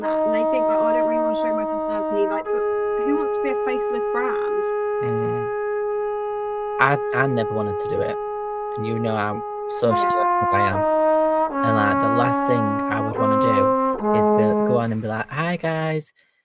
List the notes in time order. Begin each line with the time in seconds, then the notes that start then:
0.00 D#4
2.44 G#4
9.89 F4
10.73 D#4
11.50 C#4
13.16 C4
13.99 G#3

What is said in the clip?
that and they think like, oh, I don't really want to show my personality. Like, but who wants to be a faceless brand? Mm. I I never wanted to do it. And you know how socially Yeah. I am. And like the last thing I would want to do is be, go on and be like, hi guys,